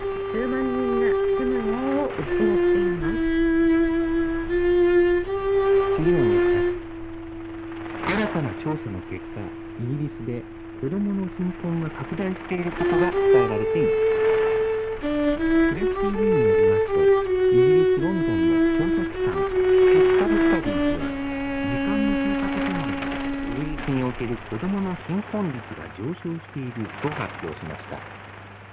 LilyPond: \new Staff \with { instrumentName = "viola" } { \time 4/4 \tempo 4 = 80 g'2. f'4 | e'2 f'4 g'4 | f'4 e'2.~ | e'1~ |
e'4 f'8 g'8 a'2 | d'8 e'8 fis'16 g'16 a'4 g'8 fis'4 | e'4. fis'16 g'16 fis'4 e'8 d'8 | cis'1 | }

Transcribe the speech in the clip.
数万人が住まいを失っています。次のニュースです。新たな調査の結果、イギリスで子供の貧困が拡大していることが伝えられています。プレス TV によりますと、イギリス・ロンドンの調査機関、フィスカル・スタディーズは、時間の経過とともに、イギリスにおける子供の貧困率が上昇していると発表しました。